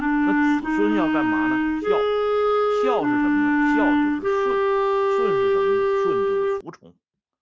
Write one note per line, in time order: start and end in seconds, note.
0.00 0.60 D4
0.62 1.81 D#4
1.81 3.01 G#4
3.01 4.21 D4
4.21 6.61 G4